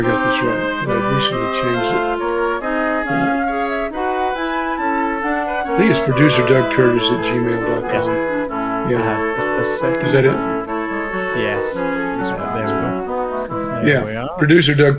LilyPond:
<<
  \new Staff \with { instrumentName = "flute" } { \time 4/4 \tempo 4 = 138 c''2 d''4 dis''4 | f''4 cis''4 dis''4 f''4~ | f''8 e''8 fis''4 gis''4 a''4 | fis''4. e''8 d''4 e''8 d''8 |
cis''8 b'8 a'8 b'2 a'8~ | a'8 cis''4 b'2 a'8~ | a'8 cis''2 b'4 a'8~ | a'8 gis'8 fis'2 e'4 | }
  \new Staff \with { instrumentName = "oboe" } { \time 4/4 g'4 c''4 b'4 c''4~ | c''4 ais'4 gis'2 | cis''4 b'2 a'4~ | a'8 b'8 cis''4 b'2 |
a'8 gis'8 a'4 gis'16 fis'16 gis'4 e'8~ | e'8 a'2 gis'4 e'8~ | e'8 a'2~ a'8 gis'4 | fis'8 e'4. dis'4 e'4 | }
  \new Staff \with { instrumentName = "clarinet" } { \time 4/4 dis'2 g'2 | f'2 dis'4 cis'4 | gis'4 fis'4 e'2 | d'4 cis'4 fis'4 e'4~ |
e'4. fis'8 b8 e'8 d'8 cis'8~ | cis'8 e'4 fis'4 e'8 d'8 cis'8~ | cis'8 e'4 fis'4. cis'4~ | cis'8 b8 cis'4 b8 a8 gis4 | }
  \new Staff \with { instrumentName = "bassoon" } { \time 4/4 c'4 gis4 g4 c'4 | a4 ais4 c'4 cis'4~ | cis'4 dis'4 e'4 cis'4 | d'4 ais4 b8 a8 gis4 |
a4 cis8 d8 e4. a,8~ | a,8 a4 d4 e4 a,8~ | a,8 a8 gis8 fis8 e8 dis8 f4 | fis8 gis8 a8 fis8 b4 e4 | }
>>